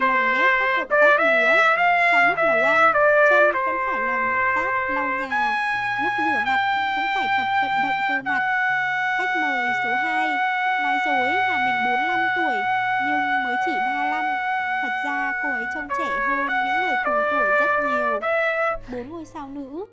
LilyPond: \new Staff \with { instrumentName = "trumpet" } { \time 4/4 \tempo 4 = 102 c''4. d''8 e''4 f''4 | e''4 d''4 c''2~ | c''4 gis''2 g''4~ | g''2 fis''2~ |
fis''1~ | fis''1~ | fis''2. cis''4 | fis''4 d''2 e''4 | }